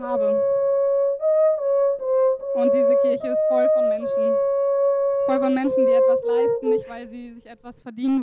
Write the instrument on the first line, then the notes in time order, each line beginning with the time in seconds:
horn
0.00 C#5
1.19 D#5
1.58 C#5
1.99 C5
2.39 C#5
3.20 D#5
3.99 C#5
5.62 C5
6.22 A#4
6.63 A4